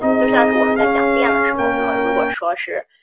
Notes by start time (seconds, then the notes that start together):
0.00 C4 D#4 G#4 D#5
0.76 C#4 F5
0.82 C#4
1.55 A#3 A#4 G5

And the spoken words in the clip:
就像是我们在讲电的时候，那么如果说是